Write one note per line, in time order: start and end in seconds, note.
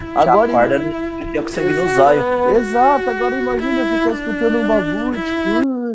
0.00 1.53 E4
1.55 2.04 F#4
2.04 2.55 B3
2.55 3.58 F#4
3.59 4.10 E4
4.10 5.13 D4
5.14 5.64 E4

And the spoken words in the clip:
Agora. Acorda no dia com sangue no zóio. Exato, agora imagina eu ficar escutando um bagulho, tipo,